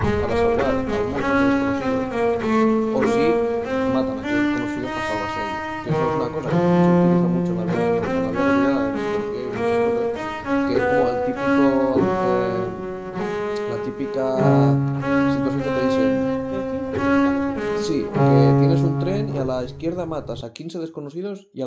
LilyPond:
\new Staff \with { instrumentName = "double bass" } { \time 4/4 \tempo 4 = 99 gis8 ais8 c'8 gis8 cis'4 c'8 ais8 | a4 ais4 c'4 d'4 | dis'4.~ dis'16 dis4 f4~ f16~ | f8. ais8 c'8 cis'4 gis4 ais16~ |
ais8. dis'8 cis'8 b4 cis'4 fis16~ | fis4.~ fis16 gis2 cis16~ | cis8. cis'4 c'2~ c'16 | cis'4 gis4 cis2 | }